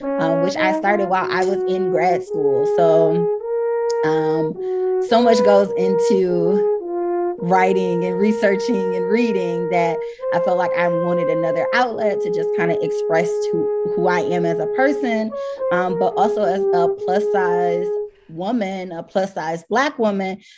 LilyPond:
\new Staff \with { instrumentName = "horn" } { \time 4/4 \tempo 4 = 106 cis'4 dis'8 f'8 fis'2 | gis'2 ais'2 | fis'4 b'4 ais'4 gis'4 | f'4 ais'2.~ |
ais'2 c''2~ | c''4 gis'2.~ | gis'2. cis''8 c''8 | ais'8 gis'8 g'4 gis'2 | }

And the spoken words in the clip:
uh, which I started while I was in grad school. So, um, so much goes into writing and researching and reading that I felt like I wanted another outlet to just kind of express who, who I am as a person, um, but also as a plus size woman, a plus size Black woman.